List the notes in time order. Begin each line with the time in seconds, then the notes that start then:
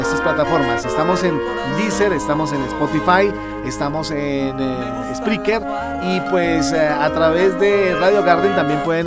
0.00 A#3 C#4 F4 A#4
0.20 C4 D#4
0.39 C#4 F4 A#4 F5
0.82 A3 F#4 C5 D#5
1.02 F4
1.23 A#3 A#4 C#5
1.46 G#3
1.66 G3 D#4
2.07 G#3 G#4 C5
4.34 C4 D#5
5.57 C#4 F5
5.97 C#3
6.41 C#4
6.81 C4 D#4 D#5
7.67 G#3 G#4 C5
8.04 C#4 C#5 F5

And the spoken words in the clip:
estas plataformas. Estamos en Deezer, estamos en Spotify, estamos en Spreaker y pues a través de Radio Garden también pueden